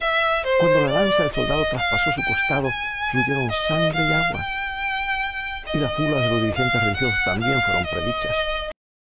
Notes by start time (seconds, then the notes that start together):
0.01 E5
0.44 C5
0.87 D5
1.33 D#5
1.77 F5
2.17 G5
2.63 G#5
3.48 D#5
3.92 F5
4.33 G5
5.66 D#5
6.55 F5
6.93 F#5
7.41 F5
7.84 D#5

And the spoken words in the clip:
Cuando la lanza del soldado traspasó su costado, fluyeron sangre y agua. Y las burlas de los dirigentes religiosos también fueron predichas.